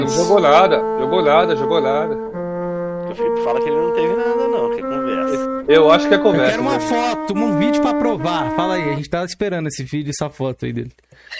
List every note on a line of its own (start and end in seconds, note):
0.00 2.29 A3
2.32 3.15 F3
3.16 4.79 A#3
4.79 5.62 C4
5.67 6.50 D4
6.51 7.33 D#4
7.33 8.16 D4
8.17 8.99 D#4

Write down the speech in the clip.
não jogou nada, jogou nada, jogou nada. Porque o Felipe fala que ele não teve nada, não, que é conversa. Eu acho que é Eu conversa. quero uma né? foto, um vídeo pra provar. Fala aí, a gente tava esperando esse vídeo e essa foto aí dele.